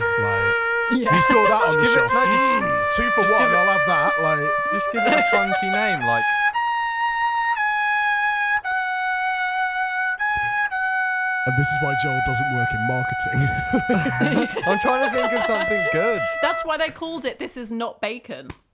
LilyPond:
\new Staff \with { instrumentName = "trumpet" } { \time 4/4 \tempo 4 = 115 ais'2 c''4 ais'4 | c''4 d''2.~ | d''4. f''4 fis''4 gis''8~ | gis''8 ais''2 gis''4.~ |
gis''8 fis''2. gis''8~ | gis''8 fis''2.~ fis''8~ | fis''1 | gis''4 e''2. | }